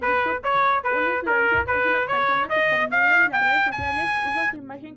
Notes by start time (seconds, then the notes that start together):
0.01 B4
0.43 C#5
0.83 B4
1.26 A#4
1.67 B4
2.07 C#5
2.49 D#5
2.90 F5
3.32 G5
3.71 G#5